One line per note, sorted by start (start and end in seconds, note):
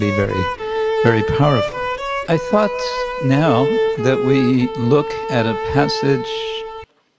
0.00 0.27 C#5
0.29 0.57 B4
0.58 1.42 A4
1.42 1.70 D5
1.71 1.97 B4
1.97 2.26 C#5
2.31 3.43 B4
3.43 3.97 A4
3.97 4.54 G#4
4.59 6.84 A4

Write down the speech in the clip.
be very, very powerful. I thought now that we look at a passage